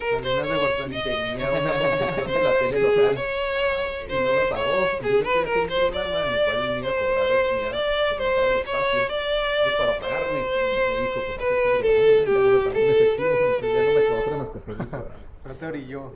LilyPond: \new Staff \with { instrumentName = "violin" } { \time 4/4 \tempo 4 = 132 ais'8 c''8 cis''4 dis''4 cis''4~ | cis''4 c''4 gis'4 cis''4~ | cis''4 c''4 cis''4 gis'8 b'8 | ais'8 c''8 d''2 c''4~ |
c''4 d''4 c''4 cis''4 | d''2 c''2~ | c''4 b'4 a'4 g'4 | a'4 b'4 a'2 | }